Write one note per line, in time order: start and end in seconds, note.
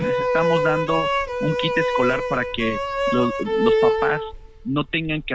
0.00 0.86 B4
0.86 1.27 C#5
1.27 2.56 B4
2.58 3.44 C#5
3.44 4.30 A4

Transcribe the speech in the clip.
les estamos dando un kit escolar para que los, papás no tengan que